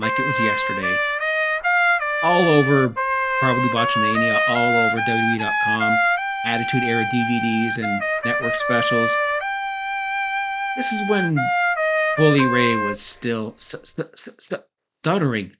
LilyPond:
\new Staff \with { instrumentName = "trumpet" } { \time 4/4 \tempo 4 = 148 c''2 d''4 dis''4 | f''4 d''2~ d''16 c''8.~ | c''4~ c''16 cis''4 dis''4 f''8.~ | f''16 g''4 gis''4 f''4 g''8.~ |
g''2.~ g''16 f''8 dis''16~ | dis''16 d''8 dis''8 d''2 g''8.~ | g''1 | f''4 dis''4 d''8 c''4. | }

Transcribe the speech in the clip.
like it was yesterday. All over probably Botchamania, all over WWE.com, Attitude Era DVDs and network specials. This is when Bully Ray was still stuttering.